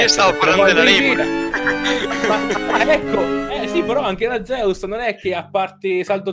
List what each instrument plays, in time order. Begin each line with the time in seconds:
0.00 viola D4, cello D4, violin A4 F#5
0.78 violin G5
1.00 cello C#4, viola E4, violin A5
1.51 cello B3, viola D4, violin B4 G5
2.00 cello A#3, viola C#4, violin C#5 F#5
2.51 cello C4, viola D#4, violin G#4
3.00 viola C#4, cello C#4, violin E5
3.53 cello G#3, viola C4, violin D#5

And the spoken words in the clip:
Io stavo parlando della Raymond. ma, ma, ecco, eh, sì, però anche la Zeus non è che a parte salto